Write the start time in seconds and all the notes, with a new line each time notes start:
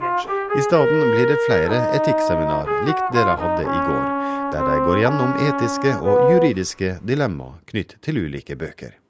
0.00 F4
0.27 G4
0.49 G#4
0.74 A#4
1.69 D#4
2.66 G#4
2.87 F#4
3.14 F4
3.39 D#4
3.65 C#4
4.56 C4
5.07 C#4
6.03 B3